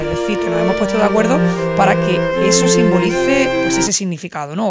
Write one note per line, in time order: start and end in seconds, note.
0.00 0.38 A#3
0.00 0.76 F4
0.00 2.31 A#4
0.00 1.56 D5
0.38 0.77 A3
0.76 1.17 G3
0.76 2.32 G4
1.17 1.56 F3
1.56 2.34 E3
1.56 3.08 C5
2.32 3.12 F3
2.32 2.71 C4
2.32 2.92 A4
2.72 3.50 F4
2.92 3.10 A#4
3.08 3.89 C3
3.08 3.68 C5
3.08 3.86 G5
3.51 3.89 E4
3.71 3.89 A#4